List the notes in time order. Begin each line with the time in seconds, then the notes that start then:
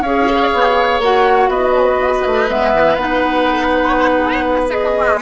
0.00 C#4 G#4 C#5 F5
0.53 B3
0.99 A#3 F#4 F#5
1.48 B3 B4 D#5
2.26 A3
2.48 G#3 B3 E5
2.73 E3
2.95 B3 D#4 F#5
4.68 G#4 D#5